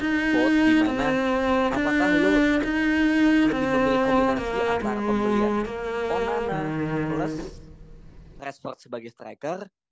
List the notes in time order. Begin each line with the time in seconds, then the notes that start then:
0.00 D#4
0.85 C4
1.74 D4
2.63 D#4
3.51 C4
4.37 A#3
4.81 G#3
5.65 A#3
6.51 D#3